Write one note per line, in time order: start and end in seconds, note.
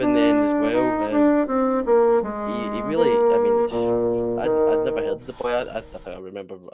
0.00 0.72 D4
0.72 1.09 D#4
1.10 1.46 D4
1.46 1.84 C4
1.85 2.22 A#3
2.22 2.95 G#3
2.95 3.69 A#3
3.69 4.42 A#2
4.42 5.16 D#3